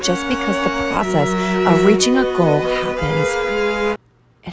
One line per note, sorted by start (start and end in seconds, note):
0.00 1.00 A#3
0.00 1.01 C#4
0.00 0.98 C#5
0.00 0.99 F#5
0.99 2.00 F#3
0.99 2.96 F#4
0.99 2.00 A#4
0.99 1.97 E5
1.99 2.98 B3
1.99 3.96 B4
1.99 2.96 D#5
2.96 3.47 A#3
2.96 3.94 G#4
2.96 3.94 F5
3.49 3.96 G#3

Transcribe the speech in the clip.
just because the process of reaching a goal happens, it